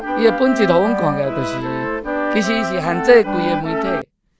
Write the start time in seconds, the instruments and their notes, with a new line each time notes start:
0.00 bassoon B3, clarinet D4, oboe G4, flute G5
0.22 flute F5
0.40 bassoon C4, clarinet C4, flute E5
0.81 bassoon G3, clarinet B3, flute D5
1.22 bassoon G#3, clarinet E4, oboe B4, flute E5
1.61 bassoon A3, oboe A4, flute C5
2.02 bassoon B3, clarinet D4, oboe G4, flute D5
2.39 clarinet C4, bassoon C4, flute E5
2.82 bassoon A3, oboe A4, flute F#5
3.22 bassoon G3, clarinet D4, oboe B4, flute G5
3.62 bassoon A3, clarinet C#4, oboe A4, flute E5
3.85 oboe G4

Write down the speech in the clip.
伊的本质，我们看起来就是，其实伊是限制规个媒体，